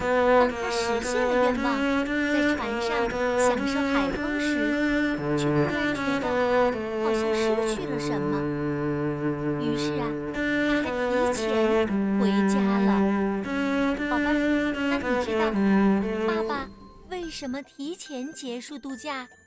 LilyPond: \new Staff \with { instrumentName = "cello" } { \time 4/4 \tempo 4 = 116 b4 ais4 b4 cis'4 | d'4 ais4 b4 cis'4 | d'2 d4 d'8 cis'8 | b4 a2 d4~ |
d1 | d'4 b4 a4 g4~ | g2 cis'4 d'4~ | d'8 cis'8 b8 a8 g4 a4 | }